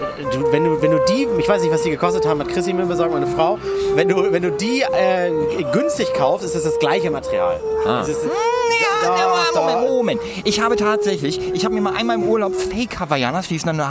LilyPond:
\new Staff \with { instrumentName = "horn" } { \time 4/4 \tempo 4 = 150 d''8 c''8 ais'4 c''4 ais'4~ | ais'4 a'4 f'2~ | f'4 g'2 gis'8 ais'8 | c''4 ais'4 d''4 c''4 |
ais'2 c''4 a'4 | ais'1~ | ais'2 gis'2 | fis'2 f'4 fis'4 | }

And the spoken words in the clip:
du, wenn du wenn du die, ich weiß nicht, was die gekostet haben, hat Chrissy mir besorgt, meine Frau. Wenn du wenn du die äh, günstig kaufst, ist das das gleiche Material. Es ist, ja, Doch, ja, Moment, doch. Moment. Ich habe tatsächlich, ich habe mir mal einmal im Urlaub Fake Hawaiianas, die hießen dann